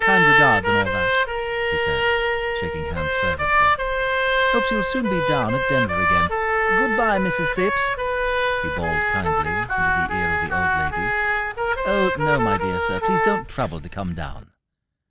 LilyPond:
\new Staff \with { instrumentName = "oboe" } { \time 4/4 \tempo 4 = 143 a'4. ais'8 c''4 ais'4~ | ais'2. c''4 | d''4 c''2. | b'4 c''4 d''4 a'4~ |
a'4 b'4 cis''4 b'4~ | b'4 gis'4 a'8 gis'8 fis'4 | gis'4 fis'4 gis'4. ais'8 | c''4 ais'8 a'8 ais'4 a'4 | }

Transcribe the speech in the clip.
kind regards and all that, he said, shaking hands fervently. Hopes you'll soon be down at Denver again. Goodbye, Mrs. Thipps, he bawled kindly into the ear of the old lady. Oh, no, my dear sir, please don't trouble to come down.